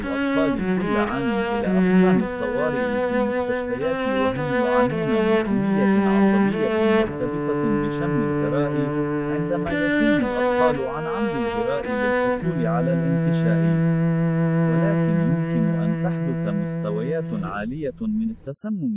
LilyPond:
\new Staff \with { instrumentName = "cello" } { \time 4/4 \tempo 4 = 110 cis'4 fis8 gis8 ais4 fis4 | b2. c'4 | b4 a4 g2 | a4 d2.~ |
d4.~ d16 d'4 b4 ais16~ | ais4.~ ais16 b4 e4~ e16~ | e1~ | e1 | }